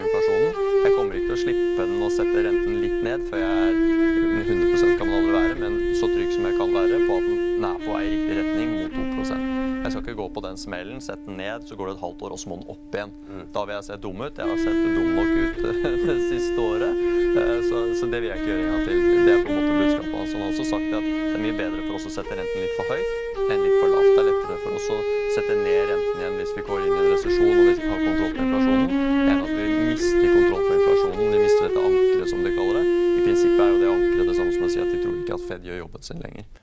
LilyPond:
\new Staff \with { instrumentName = "viola" } { \time 4/4 \tempo 4 = 54 a'8 g'8 f'2 e'4 | f'8 e'8 f'2 dis'4 | c'4 d'2.~ | d'4 e'4 f'2~ |
f'8 dis'8 f'8 d'8 dis'2 | ais'4 g'4 gis'2 | g'8 f'8 dis'8 c'8 cis'8 dis'8 f'8 g'8 | gis'8 fis'8 f'2. | }